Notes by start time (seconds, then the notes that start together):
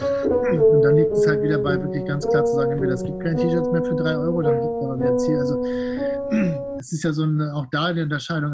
0.00 C#4
0.29 B3
0.57 A3
1.10 G#3
1.66 F#3
2.22 A#3
2.79 F#3
3.33 B3
4.42 A#3
5.00 B3
5.96 C#4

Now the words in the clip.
und dann liegt es halt wieder bei, wirklich ganz klar zu sagen, entweder es gibt keine T-Shirts mehr für drei Euro, dann gibt es aber wieder Ziel. Also es ist ja so eine, auch da eine Unterscheidung.